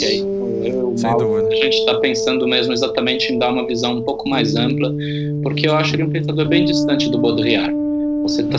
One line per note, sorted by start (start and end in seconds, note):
0.00 1.07 G3
1.10 4.29 A3
4.29 6.43 D3
6.45 8.58 D4